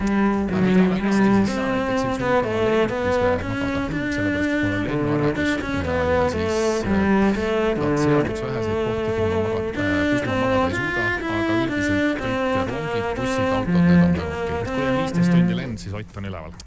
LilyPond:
\new Staff \with { instrumentName = "cello" } { \time 4/4 \tempo 4 = 123 g4 fis4 g4 c'4~ | c'8 b8 a4 b4 cis'4 | d'2 d4 d'8 cis'8 | b4 a4 g4 a4 |
d4 a2. | d'4 c'4 f'4 e'4 | d'4 c'4 ais4 c'4 | f4 ais4 c'4 f4 | }